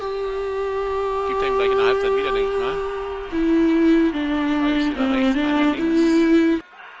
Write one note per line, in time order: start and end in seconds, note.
0.00 3.29 G4
3.32 4.12 E4
4.12 4.95 D4
4.95 5.34 C4
5.34 5.75 D4
5.78 6.60 E4